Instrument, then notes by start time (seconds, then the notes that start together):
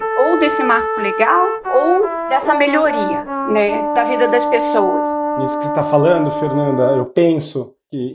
trombone
0.00 A4
1.64 F#4
2.03 E4
2.44 D4
2.64 C#4
2.85 D4
3.25 C#4
3.66 D4